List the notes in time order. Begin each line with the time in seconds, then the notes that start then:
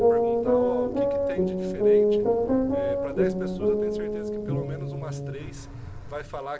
0.00 A#3
0.45 B3
0.94 C#4
1.36 F#3
1.79 G#3
2.24 A#3
2.47 C4
2.69 C#4
3.16 F#3
3.60 G#3
4.48 C#3